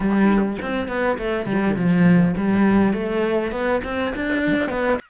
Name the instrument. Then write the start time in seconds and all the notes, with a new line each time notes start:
cello
0.00 G3
0.61 C4
0.88 B3
1.18 A3
1.46 G3
1.76 F3
2.36 G3
2.93 A3
3.51 B3
3.84 C4
4.15 D4
4.69 B3